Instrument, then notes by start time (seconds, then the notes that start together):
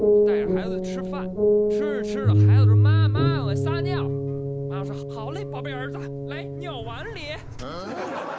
tuba
0.00 G#3
0.46 F#3
1.35 G#3
2.23 G#2
3.17 C#3